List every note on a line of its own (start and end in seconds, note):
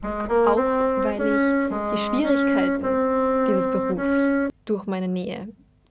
0.03 0.28 G#3
0.28 0.56 A#3
0.56 1.12 C4
1.17 1.70 C#4
1.70 2.22 G#3
2.22 2.79 C#4
2.82 3.95 C4
3.96 4.50 C#4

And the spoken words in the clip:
Auch weil ich die Schwierigkeiten dieses Berufs durch meine Nähe